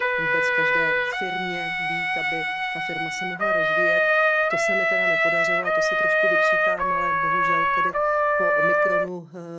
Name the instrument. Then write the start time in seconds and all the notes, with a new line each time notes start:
trumpet
0.00 B4
1.12 F#5
3.40 D#5
4.50 E5
5.63 D#5
6.78 C#5
7.93 D5